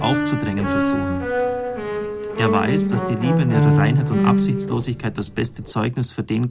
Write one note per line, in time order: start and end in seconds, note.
0.00 0.59 D4
0.62 1.20 C#4
1.20 1.76 B3
1.76 2.35 G#3
2.36 2.64 A3
2.64 2.94 G3
2.95 3.23 F#3
3.23 3.51 E3
3.51 4.10 D3
4.11 4.70 G3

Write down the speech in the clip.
aufzudrängen versuchen. Er weiß, dass die Liebe in ihrer Reinheit und Absichtslosigkeit das beste Zeugnis für den